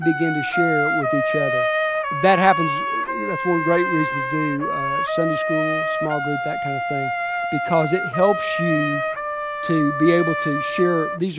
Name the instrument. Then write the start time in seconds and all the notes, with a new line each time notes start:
trumpet
0.00 F#5
0.51 F5
1.02 D#5
2.03 C#5
3.06 C5
4.59 C#5
5.06 D#5
6.10 F5
8.13 D#5
9.15 D5